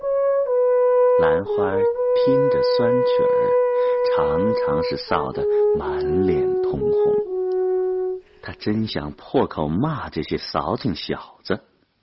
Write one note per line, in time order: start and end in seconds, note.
0.00 0.46 C#5
0.46 1.43 B4
1.45 1.69 G#4
1.70 1.94 A#4
1.95 5.07 B4
5.07 5.32 A4
5.32 5.81 G#4
5.82 6.77 F#4
6.77 7.25 G#4
7.25 8.21 F#4